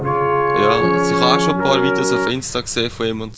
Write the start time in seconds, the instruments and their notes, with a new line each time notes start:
0.00 tuba C#3, trombone F4, horn G#4, trumpet C#5
0.80 tuba F3, trombone C#4
1.54 tuba F#3, horn F#4, trumpet A#4